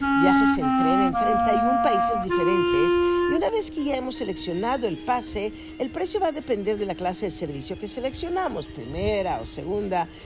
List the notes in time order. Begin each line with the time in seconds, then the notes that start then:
0.00 C#4
0.59 C4
1.12 A#3
2.27 F4
3.39 D#4